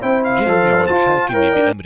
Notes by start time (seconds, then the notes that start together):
0.00 C4 E4 C5 G5
0.24 F5
0.45 F3 A4
0.86 F4 A5
1.28 E4 A#4 C#5 G5
1.52 D4 D5